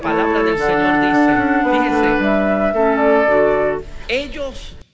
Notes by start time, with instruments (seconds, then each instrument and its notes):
0.00 bassoon A3, clarinet E4, oboe A4, flute C#5
0.57 bassoon D3, clarinet D4, flute F#5
1.10 bassoon D4
1.36 bassoon C#4
1.62 bassoon B3, oboe B4
1.89 bassoon A3
2.19 bassoon G3, flute E5
2.73 bassoon A3, clarinet C#4, oboe A4
2.97 flute D5
3.26 bassoon D3, clarinet F#4